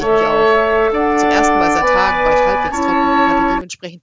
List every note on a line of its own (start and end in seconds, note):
0.00 0.90 A3
0.00 1.81 A4
0.00 0.90 C#5
0.00 0.92 E5
0.91 1.79 D4
0.91 2.71 D5
0.91 1.81 F#5
1.79 2.69 B3
1.79 2.71 B4
1.79 2.71 G#5
2.70 3.59 C#4
2.70 3.61 E4
2.70 3.60 C#5
2.70 3.60 A5